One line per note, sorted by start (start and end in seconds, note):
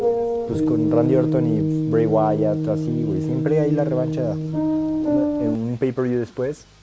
0.00 0.50 A#3
0.51 4.53 D#3
4.53 5.03 D#4
5.04 5.55 D4